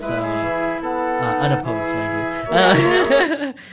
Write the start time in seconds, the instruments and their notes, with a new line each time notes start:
0.00 bassoon G#3, clarinet E4, oboe B4, flute E5
0.21 oboe G#4
0.40 bassoon E3
0.79 bassoon B3, oboe A4, flute F#5
1.22 clarinet D#4
1.61 bassoon E3, clarinet E4, oboe G#4, flute E5
2.44 bassoon A#3, clarinet F#4, oboe C#5
2.84 clarinet G#4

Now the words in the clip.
So. Uh, unopposed, mind you. Yeah, Uh,